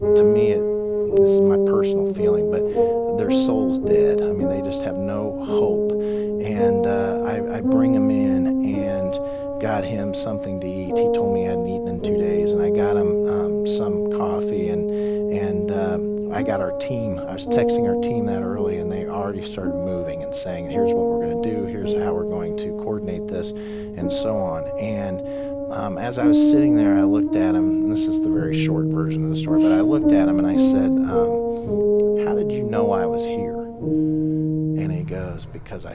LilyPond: \new Staff \with { instrumentName = "tuba" } { \time 4/4 \tempo 4 = 55 gis4 g4 gis8 ais8 c'8 gis8 | cis'4 gis4 ais4 c'4 | cis'2 ais4 gis4~ | gis2. cis'4 |
ais4 gis4 cis'4 ais4 | gis2 cis'2 | d'4 dis'4 dis4 dis'8 d'8 | c'8 ais8 gis4 ais4 dis4 | }